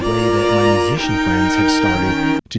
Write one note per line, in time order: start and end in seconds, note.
0.00 0.96 A#3
0.00 0.96 F4
0.00 0.97 D5
0.00 0.95 A#5
0.95 1.93 D#4
0.95 2.39 A#4
0.95 2.39 G5
1.93 2.39 D#3
1.93 2.39 C#4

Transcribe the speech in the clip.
way that my musician friends have started to